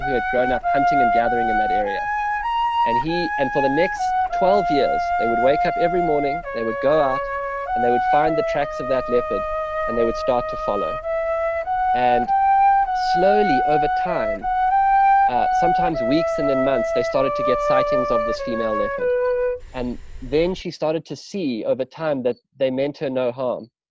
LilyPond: \new Staff \with { instrumentName = "flute" } { \time 4/4 \tempo 4 = 98 fis''4 f''4 fis''4 gis''4 | ais''4 gis''4. fis''8 f''4~ | f''2~ f''8 cis''4.~ | cis''8 fis''4 e''8 dis''2~ |
dis''2 e''4 fis''4 | g''4 fis''2 e''8 fis''8 | g''4 fis''4 e''2 | d''2 cis''4 b'4 | }